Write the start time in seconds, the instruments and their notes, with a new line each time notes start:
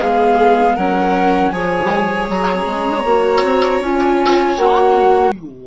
0.00 bassoon G#3, viola B3, violin G#4, flute F5
0.75 bassoon F#3, viola C#4, violin A#4, flute F#5
1.50 bassoon F3, viola G#4, violin C#5, flute G#5
2.29 bassoon F#3, flute A#5
2.66 bassoon G#3
3.04 bassoon A#3, viola F#4
3.44 bassoon C4
3.80 bassoon C#4, viola F4, flute G#5
4.57 bassoon A#3, viola F#4, flute F#5